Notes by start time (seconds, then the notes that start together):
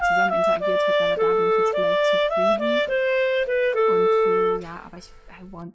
0.00 F5
0.29 E5
0.60 D5
1.17 A4
1.73 D5
2.29 E5
2.59 D5
2.88 C5
3.47 B4
3.74 A4